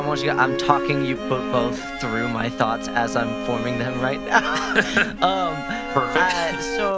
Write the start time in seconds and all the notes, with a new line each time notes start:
0.00 C#3 F4 G#4 C#5
0.60 C#4
1.15 G#3 C4 D#5
1.78 C#4 F5
2.35 G#3 C4 D#5
5.14 C#4 F5
5.75 B3
6.30 A#3 A#4 G5